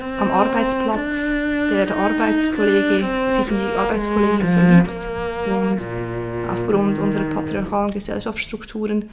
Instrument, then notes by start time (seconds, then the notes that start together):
cello
0.00 C4
0.94 D4
1.85 D#4
2.56 D4
3.00 C4
3.50 A#3
3.93 G#3
4.42 F3
4.85 A#3
5.78 A#2
6.71 D#3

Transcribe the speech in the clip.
am Arbeitsplatz der Arbeitskollege sich in die Arbeitskollegin verliebt und aufgrund unserer patriarchalen Gesellschaftsstrukturen